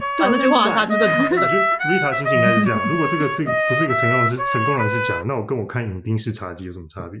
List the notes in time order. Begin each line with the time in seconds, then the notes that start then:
0.00 C#5
0.89 D#5
1.35 E5
1.79 F#5
2.11 E5
2.24 D#5
2.65 C#5
3.46 D#5
3.88 E5
4.37 C#5
4.78 B4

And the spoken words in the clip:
反正那句话他就认同我的。觉得 Rita 心情应该是这样：如果这个是不是一个成功人士，成功人士讲，那我跟我看饮冰式茶几有什么差别？